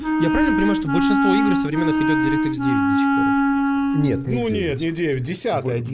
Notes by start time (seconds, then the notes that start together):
0.00 D#4
0.83 C#4
1.70 D#4
2.55 C#4